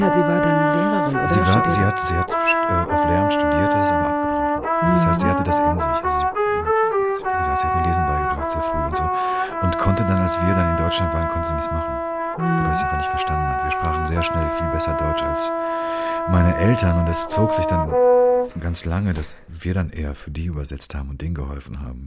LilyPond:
\new Staff \with { instrumentName = "trombone" } { \time 4/4 \tempo 4 = 104 d'2 fis'2 | e'4 d'2. | e'4 cis'8 d'8 e'8 fis'8 gis'8 a'8 | g'8 fis'2 e'4 fis'8~ |
fis'8 e'2.~ e'8~ | e'4. fis'2~ fis'8~ | fis'8 e'2.~ e'8~ | e'2 dis'4 b4 | }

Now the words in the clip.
Ja, sie war dann Lehrerin, oder? Sie, war, sie hat, sie hat äh, auf Lehramt studiert, das ist aber abgebrochen. Und das Mhm. heißt, sie hatte das in sich. Also sie, ja, sie- wie gesagt, sie hat mir Lesen beigebracht, sehr früh und so. Und konnte dann, als wir dann in Deutschland waren, konnte sie nichts machen. Mhm. Weil sie einfach nicht verstanden hat. Wir sprachen sehr schnell viel besser Deutsch als meine Eltern. Und das zog sich dann ganz lange, dass wir dann eher für die übersetzt haben und denen geholfen haben.